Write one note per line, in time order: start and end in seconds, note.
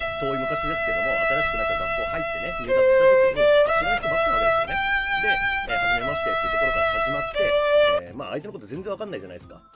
0.00 2.67 E5
2.67 3.34 C5
3.35 3.67 D5
3.67 3.82 E5
3.82 3.99 F5
4.02 4.67 E5
4.67 5.67 G5
5.68 6.00 F5
6.00 7.33 E5
7.34 7.99 D5